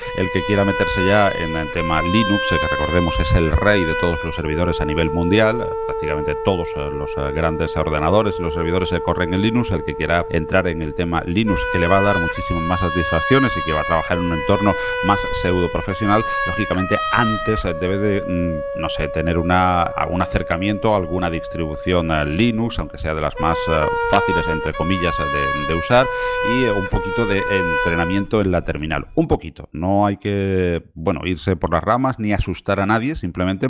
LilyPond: \new Staff \with { instrumentName = "oboe" } { \time 4/4 \tempo 4 = 68 b'2 c''2 | b'4 a'2.~ | a'1~ | a'4 b'4 cis''2 |
b'2 cis''4 dis''4 | cis''1~ | cis''2~ cis''8 b'8 ais'4 | cis''4. b'4 ais'8 b'4 | }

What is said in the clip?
El que quiera meterse ya en el tema Linux, que recordemos es el rey de todos los servidores a nivel mundial, prácticamente todos los grandes ordenadores y los servidores se corren en Linux, el que quiera entrar en el tema Linux, que le va a dar muchísimas más satisfacciones y que va a trabajar en un entorno más pseudo profesional, lógicamente antes debe de, mm, no sé, tener una, un acercamiento alguna distribución Linux, aunque sea de las más uh, fáciles, entre comillas, de, usar, y un poquito de entrenamiento en la terminal. Un poquito, no hay que, bueno, irse por las ramas ni asustar a nadie, simplemente,